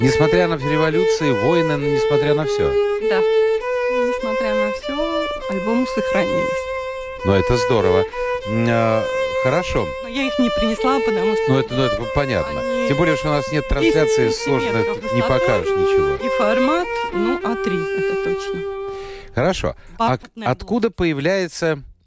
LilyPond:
\new Staff \with { instrumentName = "violin" } { \time 4/4 \tempo 4 = 100 a'4 b'8 a'8 b'4 a'4 | gis'4 a'4 b'4 c''4 | d''4 c''2. | b'4 a'8 b'8 c''2~ |
c''4 d''4 a'4. d''8 | c''2. a'4 | ais'4 c''4 g'4 c''4 | ais'8 f'8 g'2. | }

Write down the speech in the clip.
Несмотря на революции, войны, несмотря на все. Да. Несмотря на все, альбомы сохранились. Ну, это здорово. А, Хорошо. Но я их не принесла, потому что Ну, это, ну, это понятно. они Тем более, что у нас нет трансляции, 10 сложно сантиметров тут не покажешь ничего. и формат, ну, А3, это точно. Хорошо. А откуда появляется